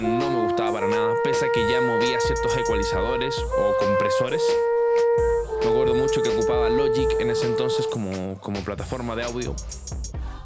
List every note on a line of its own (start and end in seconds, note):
0.02 0.78 F4
0.78 3.50 A#4
3.50 4.28 C5
4.30 5.47 A#4
5.48 8.00 A4